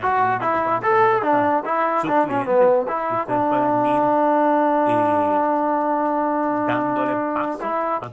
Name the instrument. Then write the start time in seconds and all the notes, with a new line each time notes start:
trombone
0.02 F#4
0.40 E4
0.82 A4
1.22 D4
1.65 E4
2.07 D4
2.28 C#4
2.45 B3
2.88 E4
3.27 D4
7.60 E4